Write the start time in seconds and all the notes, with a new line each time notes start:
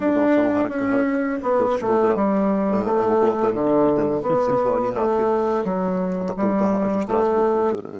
0.00 D4
0.68 C#4
1.42 B3
1.81 A3
2.15 G3
2.84 A3
3.54 D3
4.22 B3
4.94 A3
5.64 F#3
6.36 G3
7.06 A3